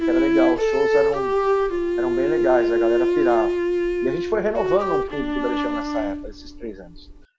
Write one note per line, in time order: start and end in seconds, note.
0.00 0.57 E4
0.57 1.13 A4
1.13 1.69 G4
1.69 4.52 F4
4.55 4.79 F#4
4.79 5.08 G4
5.10 6.23 D4